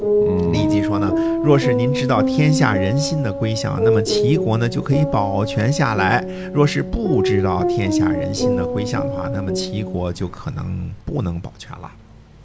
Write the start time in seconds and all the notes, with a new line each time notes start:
0.00 G#3
0.53 D#4
1.09 E4
1.61 B3
2.15 C4
2.71 C#4
3.78 A3
4.08 G#3
4.32 F#3
4.90 C#4
5.94 F#3
7.04 F#4
7.58 F4
7.83 D#4
8.10 C#4
8.40 B3
8.94 C#4
9.46 F#3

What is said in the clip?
嗯，骊姬说呢，若是您知道天下人心的归向，那么齐国呢就可以保全下来；若是不知道天下人心的归向的话，那么齐国就可能不能保全了。